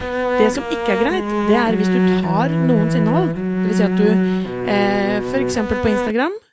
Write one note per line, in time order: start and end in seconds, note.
0.00 0.55 B3
0.56 1.09 A#3
1.09 1.65 G#3
1.68 2.23 F#3
2.24 3.34 E3
3.34 4.44 F#3
4.44 5.55 B2
5.55 6.11 B3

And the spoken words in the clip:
Det som ikke er greit, det er hvis du tar noens innhold. Vil si at du eh, eksempel på Instagram